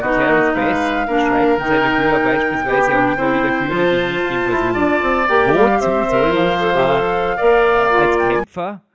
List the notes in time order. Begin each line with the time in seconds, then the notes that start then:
0.00 B3 D#4 F#4 D#5
0.26 A#3
0.54 G#3 B4 F5
1.07 A#3 D4 A#4
1.58 D#3 D#4 G5
2.65 B3 G4
2.90 D4
3.16 C4 E4 C5
3.67 F3 F4 A5
4.23 F4
4.49 E4
4.73 D4 D5
5.01 C4
5.27 A#3 G4 G5
5.54 G3 F5
5.79 C4 C5 E5
6.08 A#4
6.32 F3 F5
6.59 A4
6.74 G4
6.86 A4
7.36 A#3 A#4 D5
7.90 F4
8.18 G5
8.32 G#5